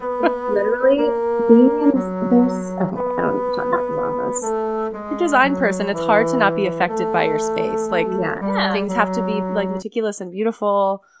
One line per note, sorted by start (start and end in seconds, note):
0.00 0.96 B3
0.97 1.94 A#3
1.94 2.92 F#3
2.94 4.41 B3
4.41 4.90 A3
4.92 5.41 G#3
5.42 5.91 F#3
5.91 6.87 E3
6.87 8.35 A3
8.40 8.87 G3
8.87 9.82 F#3